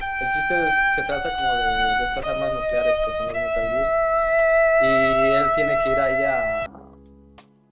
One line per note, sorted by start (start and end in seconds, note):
0.00 1.11 G5
1.11 2.22 F#5
2.22 3.33 D#5
3.33 6.66 E5